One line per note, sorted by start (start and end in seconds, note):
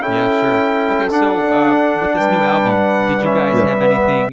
0.00 1.08 C#4
0.00 1.07 E4
0.00 2.16 A4
0.00 1.09 G5
1.08 3.22 D4
1.08 2.17 D4
1.08 2.17 F#5
2.16 4.29 G3
2.16 4.29 B4
2.16 2.70 G5
2.70 3.23 F#5
3.24 3.77 C#4
3.24 4.29 E5
3.78 4.29 B3